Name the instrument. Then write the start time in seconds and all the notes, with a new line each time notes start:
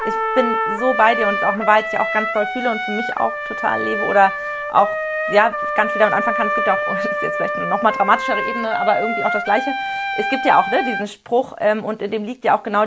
trumpet
0.00 A4
0.78 D5
1.60 E5
2.35 F#5
3.16 D5
4.74 D#5
5.50 D5
7.88 C5
8.70 F5
9.44 G5